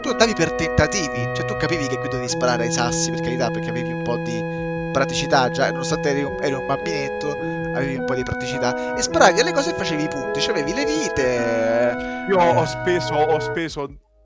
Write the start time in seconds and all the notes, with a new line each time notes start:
0.00 B3 F#4 B4 D#5
1.14 B2
2.28 E3 E4 G#5
6.27 F#3
6.80 G#3
7.38 E3
7.94 B3 F#5
8.49 D#4
9.06 E3 E4 G#5
9.63 F#3
10.21 G#3
10.77 A3
11.35 B3 F#5
12.45 B2 D#4
13.05 A4